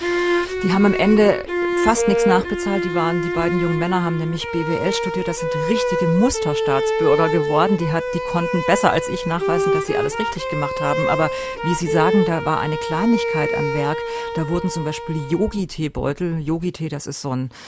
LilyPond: \new Staff \with { instrumentName = "violin" } { \time 4/4 \tempo 4 = 123 f'4 fis'2 f'4 | ais4 f'2.~ | f'4 ais'2 b'4~ | b'4 a'2. |
b'2.~ b'16 g'8.~ | g'16 gis'8 ais'8 c''2~ c''8 ais'16~ | ais'16 a'4 ais'2~ ais'8.~ | ais'1 | }